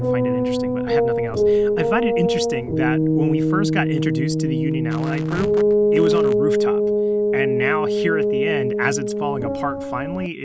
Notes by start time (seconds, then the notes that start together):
0.00 B3
0.87 A#3
1.34 G#3
1.76 A#3
2.68 D#3
5.37 G#3
9.41 C#4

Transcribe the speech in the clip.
find it interesting, but I have nothing else. I find it interesting that when we first got introduced to the Union Allied group, it was on a rooftop. And now here at the end, as it's falling apart finally,